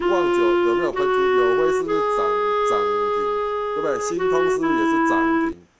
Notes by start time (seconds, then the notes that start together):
0.00 F4
0.93 F#4
1.85 G#4
4.16 F#4
4.59 E4